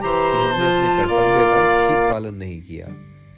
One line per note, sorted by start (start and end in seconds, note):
0.00 0.55 E3
0.00 0.53 G4
0.00 1.07 C5
0.00 0.53 A#5
0.53 1.08 F3
0.53 2.13 F4
0.53 1.06 A5
1.07 2.13 A#3
1.07 2.13 D5
1.07 2.13 F5